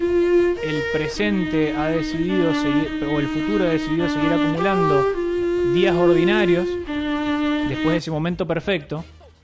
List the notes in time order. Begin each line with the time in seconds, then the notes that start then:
0.00 F4
0.57 A#4
1.16 D#4
2.28 D4
2.85 D#4
3.98 D4
4.57 G4
5.13 F4
6.87 D4
7.73 D#4